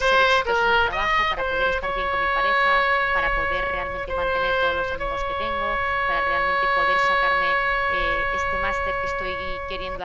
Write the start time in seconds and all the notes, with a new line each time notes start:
0.00 C5
0.45 A#4
0.91 D#5
1.37 C5
1.82 C#5
4.08 C5
4.99 C#5